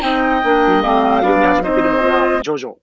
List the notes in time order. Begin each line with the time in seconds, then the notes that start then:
0.00 C4 D#4 D#5 G5
0.43 A#3 D4
0.82 A3 C4 F5
1.22 B3 D4 D5
1.61 C4 D#4 C5 D#5
2.00 F4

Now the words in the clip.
今読み始めてるのがジョジョ。